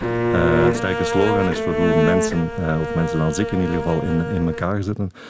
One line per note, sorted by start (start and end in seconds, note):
0.01 0.74 A#2
0.74 1.51 A#3
1.54 2.31 A3
2.33 4.62 A#3